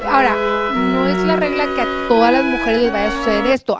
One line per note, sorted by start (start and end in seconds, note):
0.00 0.71 G#3
0.00 0.71 G#4
0.00 0.74 B4
0.00 1.41 E5
0.74 1.42 F#3
0.74 2.12 F#4
0.74 1.42 A#4
1.41 2.12 C#4
1.41 2.83 B4
1.41 2.11 D#5
2.12 2.83 E4
2.12 2.82 E4
2.12 2.82 G#5
2.82 3.54 A#3
2.82 3.52 C#4
2.82 3.54 C#5
2.82 3.18 F#5
3.21 3.54 E5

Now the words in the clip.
Ahora, no es la regla que a todas las mujeres les vaya a suceder esto.